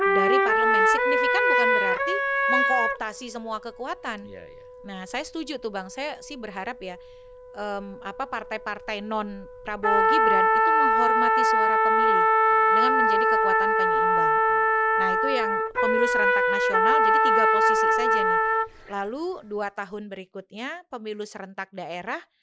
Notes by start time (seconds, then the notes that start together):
0.00 G4
0.48 A4
0.97 B4
1.97 C#5
2.93 B4
9.83 A4
15.75 B4
16.72 A4